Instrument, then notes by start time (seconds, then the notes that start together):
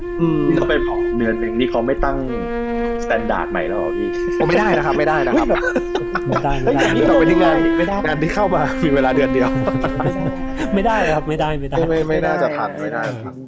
viola
0.00 F4
2.26 A#3
3.38 F4
6.76 E4
7.95 C4